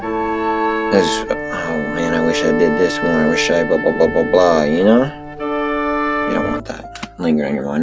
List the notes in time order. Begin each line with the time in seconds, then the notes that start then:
0.00 A3 E4 C#5 A5
1.25 D3 D4 A4 F#5
5.37 D4 A4 D5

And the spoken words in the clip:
as, oh man, I wish I did this more. I wish I blah, blah, blah, blah, blah, you know? You don't want that lingering on your mind.